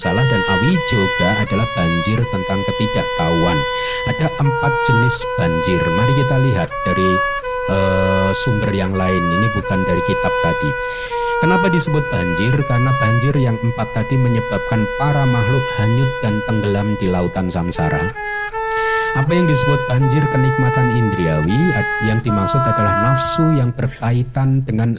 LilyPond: \new Staff \with { instrumentName = "oboe" } { \time 4/4 \tempo 4 = 81 ais'4 b'4 cis''4 b'4~ | b'2 ais'4 b'4~ | b'4 cis''4 b'2 | cis''4 b'2 ais'4 |
b'4 cis''4 b'2~ | b'1 | a'8 gis'8 a'4 b'4 a'4~ | a'4 gis'4 e'2 | }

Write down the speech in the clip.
salah dan awijoga adalah banjir tentang ketidaktahuan. Ada empat jenis banjir. Mari kita lihat dari uh, sumber yang lain. Ini bukan dari kitab tadi. Kenapa disebut banjir? Karena banjir yang empat tadi menyebabkan para makhluk hanyut dan tenggelam di lautan samsara. Apa yang disebut banjir kenikmatan indriawi yang dimaksud adalah nafsu yang berkaitan dengan